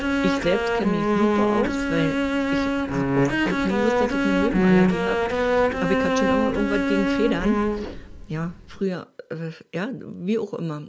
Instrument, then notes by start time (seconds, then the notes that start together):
cello
0.00 C#4
0.42 A#3
0.82 G#3
1.66 C#4
2.89 C#3
3.29 D#4
3.50 C#4
3.69 B3
4.09 C#4
4.53 F#3
4.89 A#3
5.30 B3
5.72 C4
6.55 C#4
7.42 G#3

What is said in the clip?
Ich selbst kenne mich super aus, weil ich habe auch hab nie gewusst, dass ich eine Milbenallergie habe. Aber ich hatte schon immer irgendwas gegen Federn ja, früher, äh, ja, wie auch immer.